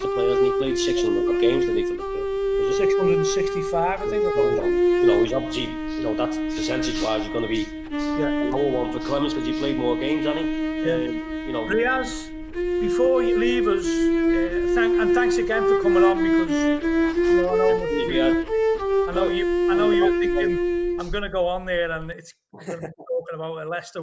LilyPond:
\new Staff \with { instrumentName = "viola" } { \time 4/4 \tempo 4 = 91 g'4 f'2 g'4~ | g'2 gis'4 f'4 | dis'1 | d'4 dis'2.~ |
dis'2. f'4~ | f'4 e'4 f'4. g'8 | f'8 e'8 d'8 e'8 f'8 a'8 ais'8 e'8 | a'8 g'8 f'2. | }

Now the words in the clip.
to play, hasn't he? He played 600 games, didn't he, for Liverpool? Was it? 665, I think. You, know, you know, he's obviously, you know, that's percentage wise, he's going to be Yeah. a lower one for Clemence because he played more games, hasn't he? Yeah. Um, you know, Riaz, before you leave us, uh, thank and thanks again for coming on because you know I know must be- I know you I know you were thinking I'm going to go on there and it's we're gonna be talking about a Leicester